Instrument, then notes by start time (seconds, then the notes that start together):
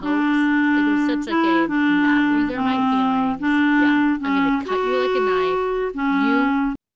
clarinet
0.02 D4
1.28 E4
1.67 D4
2.54 C4
3.39 D4
4.19 C#4
4.65 F#4
5.93 C#4